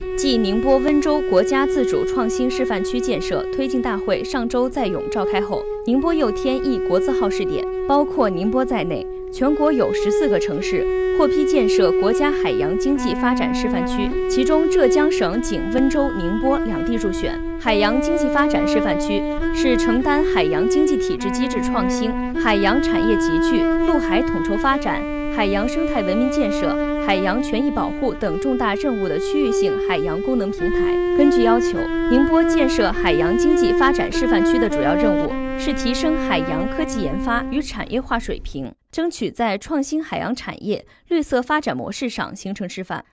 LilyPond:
\new Staff \with { instrumentName = "viola" } { \time 4/4 \tempo 4 = 51 fis'1 | gis'4 fis'2. | gis'4 fis'2 b4 | fis'4 e'2 d'4~ |
d'8 e'8 fis'4 b4 e'4~ | e'4 d'2. | g'2 f'4 e'4 | f'4 e'8 d'8 c'2 | }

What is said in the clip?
继宁波温州国家自主创新示范区建设推进大会上周在甬召开后，宁波又添一国字号试点，包括宁波在内，全国有十四个城市获批建设国家海洋经济发展示范区，其中浙江省仅温州、宁波两地入选。海洋经济发展示范区是承担海洋经济体制机制创新、海洋产业集聚、陆海统筹发展、海洋生态文明建设。海洋权益保护等重大任务的区域性海洋功能平台。根据要求，宁波建设海洋经济发展示范区的主要任务是提升海洋科技研发与产业化水平，争取在创新海洋产业、绿色发展模式上形成示范。